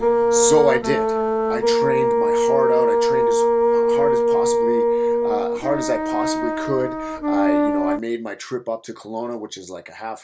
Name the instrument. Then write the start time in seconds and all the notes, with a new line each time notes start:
bassoon
0.00 A#3
0.81 A3
1.60 A#3
5.61 D#4
7.21 D4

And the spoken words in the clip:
So I did. I trained my heart out. I trained as hard as possibly, uh, hard as I possibly could. I, you know, I made my trip up to Kelowna, which is like a half